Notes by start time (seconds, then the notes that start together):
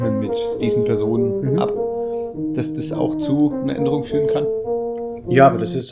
0.00 C4
0.27 A#3
0.60 G#3
1.14 G3
1.45 G#3
1.75 A#3
2.34 D#3
2.91 D#4
3.20 D4
3.50 C4
3.76 A#3
4.10 A3
4.64 A#3
5.26 F3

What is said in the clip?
mehr mit diesen Personen Mhm. ab, dass das auch zu einer Änderung führen kann? Ja, aber das ist